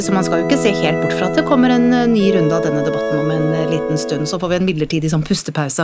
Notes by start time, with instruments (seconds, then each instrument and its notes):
0.00 tuba E3, saxophone B3, horn G#4, violin E5
2.18 saxophone A3, tuba A3, horn E4, violin C#5
3.28 saxophone B3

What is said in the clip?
så man skal jo ikke se helt bort fra at det kommer en eh, ny runde av denne debatten om en eh, liten stund. Så får vi en midlertidig sånn pustepause